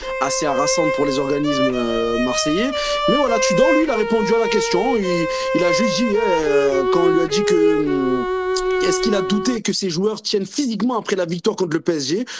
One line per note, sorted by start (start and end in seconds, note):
0.02 1.43 C5
1.43 1.72 D5
1.72 2.72 D#5
2.72 3.26 D5
3.26 3.83 C5
3.86 5.00 A#4
5.02 6.13 C5
6.13 6.41 A#4
6.44 6.71 G#4
6.71 7.28 F#4
7.29 7.86 G#4
7.86 9.57 F#4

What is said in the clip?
assez harassante pour les organismes marseillais. Mais voilà, Tudor, lui, il a répondu à la question. Il, il a juste dit, hein, quand on lui a dit que hum, est-ce qu'il a douté que ses joueurs tiennent physiquement après la victoire contre le PSG